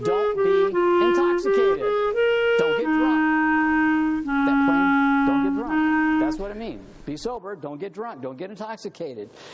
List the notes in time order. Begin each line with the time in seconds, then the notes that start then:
0.00 G#4
0.34 G4
0.71 F4
1.42 G4
1.78 G#4
2.13 A#4
2.81 D#4
4.23 C#4
5.64 D#4